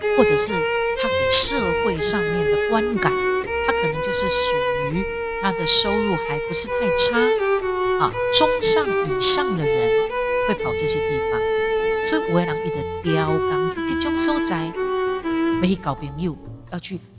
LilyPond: \new Staff \with { instrumentName = "violin" } { \time 4/4 \tempo 4 = 122 gis'4 ais'4 c''4 ais'4 | gis'2 fis'4 ais'4 | b'2 ais'2~ | ais'4. b'4 a'8 g'8 fis'8~ |
fis'8 b'4 a'8 g'8 fis'4 a'8~ | a'8 b'4 a'2~ a'8~ | a'2~ a'8 g'8 fis'4 | e'2 fis'4 e'4 | }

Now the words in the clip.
或者是他给社会上面的观感，他可能就是属于他的收入还不是太差啊，中上以上的人会跑这些地方。所以五位郎一的雕钢去这种所在，没搞朋友，要去